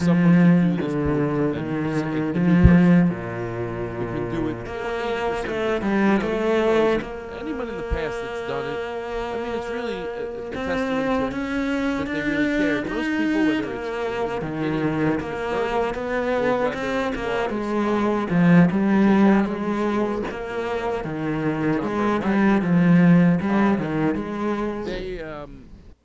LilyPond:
\new Staff \with { instrumentName = "cello" } { \time 4/4 \tempo 4 = 77 f4 d4 dis4 f4 | ais,2 ais4 a8 g8 | a4 ais2.~ | ais4. c'4 cis'4 d'8~ |
d'8 dis'4 ais4 dis4 ais8~ | ais8 b4 c'8 ais8 gis4 f8 | g4 gis4 ais4 dis4 | gis8 g8 f4 g8 dis8 gis4 | }